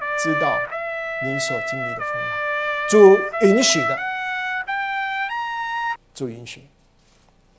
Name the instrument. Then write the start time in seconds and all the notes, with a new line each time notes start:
trumpet
0.00 D5
0.70 E5
1.98 D5
3.32 E5
3.97 F#5
4.66 G5
5.29 A#5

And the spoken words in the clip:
知道你所经历的风浪，主允许的，主允许。